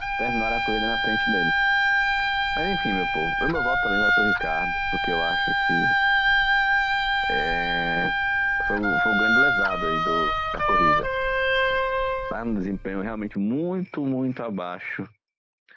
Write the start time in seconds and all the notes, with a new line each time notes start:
0.00 G5
3.53 F5
4.39 G5
8.82 F5
9.69 D#5
10.58 D5
11.03 C5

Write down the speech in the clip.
terminaram a corrida na frente dele. Mas enfim, meu povo, o meu voto também vai pro Ricardo, porque eu acho que é, foi, o- foi o grande lesado aí do, da corrida. Tá num desempenho realmente muito, muito abaixo